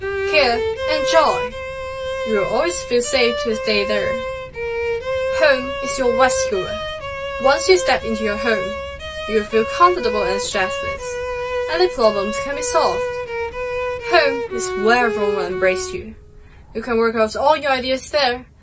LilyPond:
\new Staff \with { instrumentName = "violin" } { \time 4/4 \tempo 4 = 120 g'4 a'8 c''4 b'8 c''4~ | c''2 d''4 c''4~ | c''4 ais'4 c''4 cis''4 | c''4 dis''4 cis''4. c''8 |
cis''2 dis''4 cis''4 | b'4 cis''4 b'2 | cis''4 b'4. ais'8 b'4 | ais'4 fis'4 gis'4 fis'4 | }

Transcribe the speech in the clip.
care, and joy. You will always feel safe to stay there. Home is your rescuer. Once you step into your home, you will feel comfortable and stressless. Any problems can be solved. Home is where everyone will embrace you. You can work out all your ideas there,